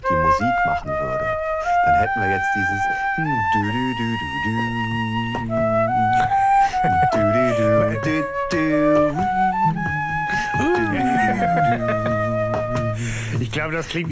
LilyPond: \new Staff \with { instrumentName = "flute" } { \time 4/4 \tempo 4 = 148 c''4 f''4 dis''2 | f''4 g''2. | a''4 ais''2.~ | ais''4. e''4 fis''4 g''8~ |
g''8 fis''4 e''4 d''4 cis''8~ | cis''4. d''4 fis''4 a''8 | gis''2. fis''4 | f''4 dis''2. | }